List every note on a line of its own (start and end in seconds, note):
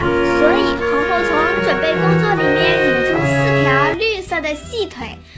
0.00 1.18 A#3
0.00 0.78 C#4
0.00 0.76 F4
0.00 0.80 A#4
0.78 1.57 F4
0.78 2.37 A#4
0.78 2.37 C#5
1.18 1.57 G#3
1.58 1.96 F#3
1.58 3.14 F#4
1.96 2.35 E3
2.35 3.13 D#3
2.35 3.17 C5
2.35 3.15 D#5
3.14 3.94 C#3
3.14 3.93 G#4
3.14 3.94 C#5
3.14 3.94 E5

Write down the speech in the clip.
所以猴猴从准备工作里面引出四条绿色的细腿，